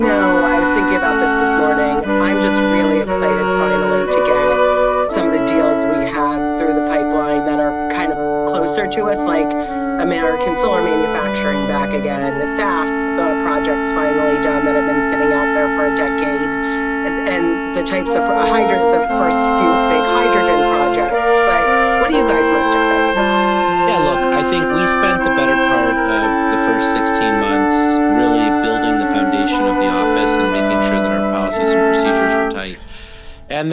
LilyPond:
<<
  \new Staff \with { instrumentName = "flute" } { \time 4/4 \tempo 4 = 59 b'4 fis''4 b'4 cis''4 | d''4 e''4 fis''2~ | fis''2. e''4~ | e''1~ |
e''4.~ e''16 f''2~ f''16~ | f''4.~ f''16 g''4 a''4 g''16~ | g''2. fis''4~ | fis''2 e''2 | }
  \new Staff \with { instrumentName = "oboe" } { \time 4/4 fis'2 b'4 ais'4 | b'4 a'2.~ | a'2 b'2 | a'1~ |
a'4.~ a'16 ais'4 c''4~ c''16~ | c''8. d''4 c''2~ c''16~ | c''16 d''8 c''8. ais'16 a'2~ a'16~ | a'4 b'2 a'8 g'8 | }
  \new Staff \with { instrumentName = "clarinet" } { \time 4/4 d'4 cis'4 d'4 fis'4~ | fis'4 e'4 d'2~ | d'1 | cis'1~ |
cis'2~ cis'8. c'4 f'16~ | f'8. ais'4 e'4 f'4~ f'16~ | f'8. e'2~ e'16 d'4~ | d'2. cis'4 | }
  \new Staff \with { instrumentName = "bassoon" } { \time 4/4 b4 a4 g4 fis4 | b4 cis'4 d'2 | d4 d'8 cis'8 b8 a8 g4 | a1~ |
a4.~ a16 ais16 a8 ais16 a4~ a16~ | a8. ais8 c'8 ais8 a8 g8 f8 c'16~ | c'4.~ c'16 cis'4~ cis'16 d'4~ | d'8 cis'8 b8 a8 g4 a4 | }
>>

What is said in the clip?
know I was thinking about this this morning. I'm just really excited finally to get some of the deals we have through the pipeline that are kind of closer to us, like American Solar Manufacturing back again, the SAF uh, projects finally done that have been sitting out there for a decade, and, the types of uh, hydro, the first few big hydrogen projects. But what are you guys most excited about? Yeah, look, I think we spent the better part of the first 16 months really building the foundation of the office and making sure that our policies and procedures were tight and